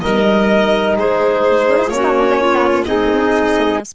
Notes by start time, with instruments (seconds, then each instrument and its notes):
0.00 double bass G3, trombone D#4, clarinet A#4, violin D#5
0.96 double bass G#3, clarinet G#4, violin C5
1.89 double bass A#3, trombone C#4, clarinet F#4, violin C#5
2.39 clarinet F4
2.85 double bass C4, clarinet D#4, trombone G#4, violin D#5